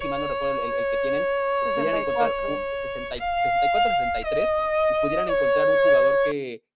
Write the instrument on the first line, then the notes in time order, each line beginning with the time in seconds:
violin
0.00 C#5
3.19 F5
4.23 D#5
5.28 C#5